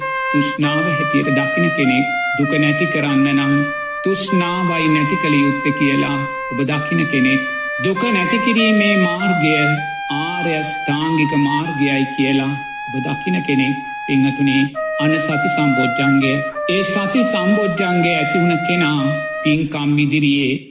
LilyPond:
\new Staff \with { instrumentName = "trumpet" } { \time 4/4 \tempo 4 = 98 c''4 d''4 dis''4 f''4 | dis''4 d''2 c''4~ | c''2. d''4~ | d''4 c''4 dis''4 f''4 |
g''2 ais''4 gis''4~ | gis''1 | dis''4 f''4. dis''8 d''4 | dis''4 f''2 dis''4 | }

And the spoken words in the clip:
තුෂ්නාව හැටියට දකින කෙනෙක්. දුක නැති කරන්න නම් තුෂ්නාවයි නැති කළ යුත්ත කියලා ඔබ දකින කෙනෙක්. දුක නැතිකිරීමේ මාර්ගය ආර්යෂ්ඨාංගික මාර්ගයයි කියලා ඔබ දකින කෙනෙක්. පිංහතුනේ අන සති සම්බෝජ්ජන්ගය ඒ සති සම්බෝජ්ජන්ගේ ඇතිවුණ කෙනා පින්කම් ඉදිරියේ